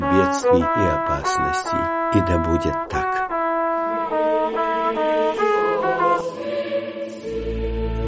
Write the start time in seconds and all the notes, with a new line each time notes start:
0.01 C#4
0.42 B3
0.60 E4
1.24 F#4
1.65 E4
2.93 F#4
3.30 E4
4.10 D#4
4.55 E4
4.95 D#4
5.38 G#4
5.82 F#4
5.99 F4